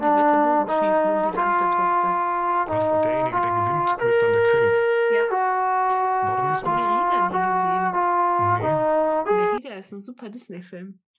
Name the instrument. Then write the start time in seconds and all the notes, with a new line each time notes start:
trombone
0.00 D4
0.67 D#4
1.35 F4
2.67 D#4
3.32 F4
3.99 A#4
5.30 F#4
6.64 F4
7.32 F#4
7.93 F4
8.61 D#4
9.25 G#4